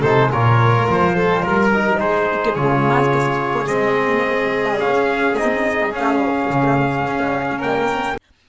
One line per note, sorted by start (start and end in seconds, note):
0.00 0.31 C3
0.00 0.30 D#4
0.00 0.28 A4
0.00 0.30 C5
0.30 0.88 A#2
0.30 1.71 F4
0.30 1.15 A#4
0.30 0.88 C#5
0.89 1.44 F3
0.89 1.44 C5
1.15 1.41 A4
1.41 2.00 G3
1.41 1.98 A#4
1.41 2.00 A#4
1.73 2.56 D#4
2.00 2.55 G#3
2.00 7.57 G#4
2.00 2.55 C5
2.55 3.67 C#3
2.55 3.66 F4
2.55 3.66 C#5
3.66 4.80 G#3
3.66 4.77 C4
3.66 4.79 D#5
4.77 5.33 C#4
4.77 5.37 C#4
4.77 5.36 F5
5.36 5.91 C4
5.36 5.93 D#4
5.36 5.92 D#5
5.91 6.48 C#4
5.91 8.18 C#4
5.91 7.61 F5
6.49 7.05 C#3
7.05 7.61 C#4
7.57 8.17 A#3
7.57 8.13 A#4
7.57 8.17 G5